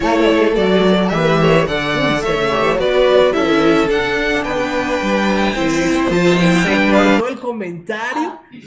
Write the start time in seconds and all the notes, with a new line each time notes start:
0.00 A3 E4 A4 C#5
0.55 F#3 F#4 D5
1.09 E3 G4 B4 E5
1.40 C#5
1.66 D3 A4 D5 F#5
2.22 A3 C#5 E5
2.51 G4
2.76 B3 F#4 B4 D5
3.32 C#4 E4 A4 E5
3.89 D4 F#5
4.44 B3 B4 G5
5.02 G3
5.54 C4 E4 C5
6.10 F3 F4 A5
6.40 E4 G5
6.66 G3 D4 B4
6.93 F5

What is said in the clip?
Ah, no, aquí hay uno que dice, hablen de... Uy, se borró. No puedo ver ese comentario, chavo. Este, se, cortó el comentario.